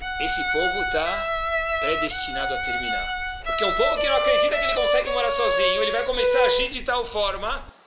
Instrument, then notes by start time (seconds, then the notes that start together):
violin
0.00 F#5
1.05 E5
2.10 F#5
3.45 E5
3.96 D5
4.52 E5
4.76 D5
5.04 C#5
6.16 B4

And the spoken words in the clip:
esse povo está predestinado a terminar. Porque um povo que não acredita que ele consegue morar sozinho, ele vai começar a agir de tal forma,